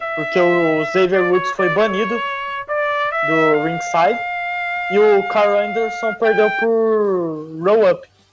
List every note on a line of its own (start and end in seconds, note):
0.00 1.10 E5
1.13 1.32 D5
1.32 1.54 C#5
1.58 1.77 D5
1.77 2.66 C#5
2.68 3.11 D5
3.11 3.54 E5
3.54 6.20 F5
6.23 6.67 G5